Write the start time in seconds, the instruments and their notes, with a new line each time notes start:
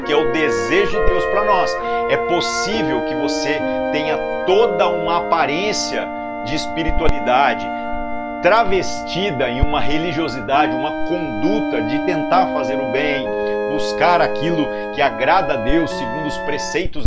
0.00 tuba A#3, horn F4, trombone A#4, trumpet C#5
0.90 tuba A3, trombone F4, horn C5, trumpet D#5
1.78 tuba A#3, horn A#4, trumpet F5
2.69 trombone D#4, tuba D#4, trumpet G5
3.13 tuba D4
3.58 tuba C4, horn C5
4.03 tuba A#3
4.49 tuba G#3, trumpet F5
5.38 tuba A#3, trombone D4, horn A#4
10.51 trombone D#4, tuba D#4, trumpet G5
11.41 tuba D4
12.31 tuba C4, horn C5
13.21 tuba G#3, trumpet G#5
15.01 tuba C#4, trombone E4, horn C#5
15.89 tuba F#3, trumpet A5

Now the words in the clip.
que é o desejo de Deus para nós. É possível que você tenha toda uma aparência de espiritualidade travestida em uma religiosidade, uma conduta de tentar fazer o bem, buscar aquilo que agrada a Deus segundo os preceitos